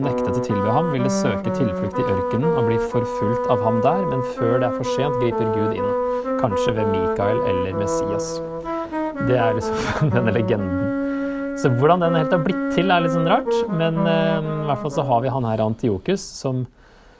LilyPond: \new Staff \with { instrumentName = "bassoon" } { \time 4/4 \tempo 4 = 125 b,4 b4 g4 fis4 | b4 ais4 b2~ | b4 c'4 b4 a4 | b4 c'8 b8 a4 b4 |
e2 e'8 dis'8 cis'8 b8 | a8 gis8 fis4 cis'2~ | cis'4 c'4 cis'4 c'4 | ais8 gis8 g4 gis4 cis4 | }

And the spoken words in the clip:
nektet å tilbe ham, ville søke tilflukt i ørkenen og bli forfulgt av ham der, men før det er for sent, griper Gud inn. Kanskje ved Mikael eller Messias. Det er liksom denne legenden. Så hvordan den helt har blitt til, er litt sånn rart. Men uh, i hvert fall så har vi han her Antiokus, som,